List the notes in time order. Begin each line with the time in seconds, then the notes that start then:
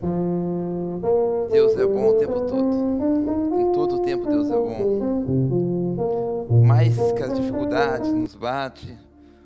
0.02 F3
1.02 A#3
1.50 A3
1.76 G3
2.00 A3
2.27 B3
2.50 C4
2.99 D4
3.26 D#4
3.50 F4
4.25 D4
4.49 A#3
4.77 G3
5.00 C4
5.26 C3
5.50 F3
5.97 A#3
6.49 A#2
6.97 A#3
7.27 C4
7.52 D4
7.75 A#3
7.99 D#4